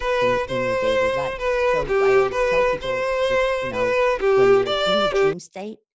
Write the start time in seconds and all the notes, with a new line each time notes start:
0.00 B4
0.47 C5
1.38 B4
1.88 G4
2.31 B4
2.81 C5
3.72 B4
4.20 G4
4.66 D5
5.12 G4